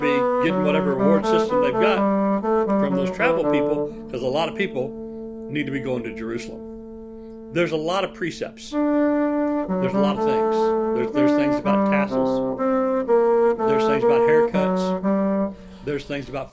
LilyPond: \new Staff \with { instrumentName = "bassoon" } { \time 4/4 \tempo 4 = 124 b4 fis4 g8 a8 b8 a8 | g4 a8 g8 fis8 e8 d4 | a1~ | a1~ |
a2 d'2 | fis8 g8 a2 d'4 | g4 c4 c'4 ais4 | a4 ais4 fis4 g4 | }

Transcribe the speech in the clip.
be getting whatever reward system they've got from those travel people because a lot of people need to be going to Jerusalem. There's a lot of precepts. There's a lot of things. There's there's things about tassels. There's things about haircuts. There's things about